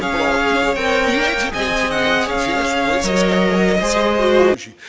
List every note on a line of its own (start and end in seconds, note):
0.00 0.75 C#4
0.00 0.76 G#4
0.00 1.52 C#5
0.00 0.75 F5
0.75 1.13 C4
0.75 1.49 A#4
0.75 1.51 G5
1.14 1.52 A#3
1.49 2.28 C4
1.49 3.01 G#4
1.49 2.25 D#5
1.49 1.91 G#5
1.91 2.28 F#5
2.25 3.03 C#4
2.25 3.77 C#5
2.25 3.04 F5
3.03 3.79 F#3
3.03 3.79 A#4
3.03 4.54 D#5
3.79 4.54 G#3
3.79 4.18 G#4
3.79 4.54 C5
4.19 4.54 F#4